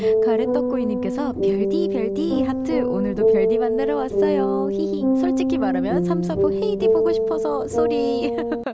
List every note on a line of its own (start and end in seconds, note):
0.00 0.44 A3
0.44 1.35 B3
1.38 2.29 G3
2.29 2.69 C4
2.69 3.15 B3
3.18 4.09 A3
4.11 5.00 G3
5.00 5.89 C4
5.89 6.34 F3
6.35 6.79 G3
6.79 7.70 A3
7.73 8.64 A#3